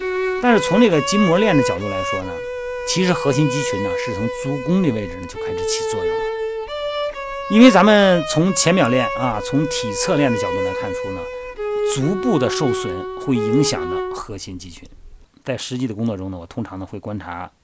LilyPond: \new Staff \with { instrumentName = "violin" } { \time 4/4 \tempo 4 = 135 fis'4 b'4 cis''4 b'4 | cis''4 b'2.~ | b'1 | a'2. d''4 |
cis''2 dis''4 cis''4~ | cis''4 b'2.~ | b'2 gis'4 fis'4~ | fis'2 gis'4 fis'4 | }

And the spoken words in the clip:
但是从这个筋膜链的角度来说呢，其实核心肌群呢是从足弓的位置呢就开始起作用了。因为咱们从前表链啊，从体侧链的角度来看出呢，足部的受损会影响着核心肌群。在实际的工作中呢，我通常呢会观察。